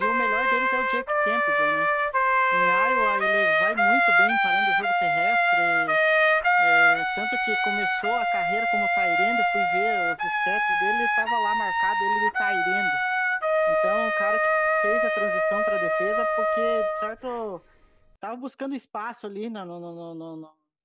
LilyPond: \new Staff \with { instrumentName = "trumpet" } { \time 4/4 \tempo 4 = 112 c''2 d''2 | c''2 dis''4 f''4 | g''4 f''2 dis''4 | f''4 fis''2 f''4~ |
f''2. gis''4~ | gis''4 ais''2 fis''4~ | fis''4 dis''2.~ | dis''1 | }